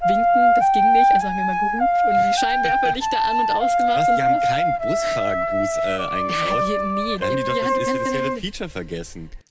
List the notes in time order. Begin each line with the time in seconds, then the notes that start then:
0.00 F5
0.60 G5
1.19 G#5
1.79 F5
2.35 G5
2.99 A5
3.59 F5
4.79 E5
5.97 D5
7.20 C5